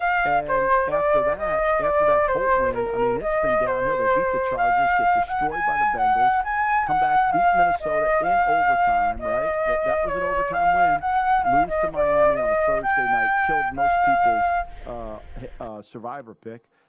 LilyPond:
\new Staff \with { instrumentName = "flute" } { \time 4/4 \tempo 4 = 131 f''4 c''4 d''4 dis''4 | d''4 c''4 ais'4 dis''4 | c''2 f''4. fis''8 | gis''4 fis''4 gis''4 fis''4 |
f''4 dis''4 f''2 | dis''2 cis''4 f''4 | fis''4 f''8 dis''8 d''4 dis''4 | g''2 f''2 | }